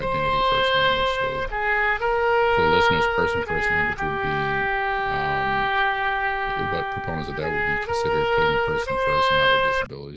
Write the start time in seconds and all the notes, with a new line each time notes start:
0.00 C5
1.50 G#4
1.99 A#4
3.46 G#4
3.97 G4
7.41 G#4
7.87 A#4
8.86 C5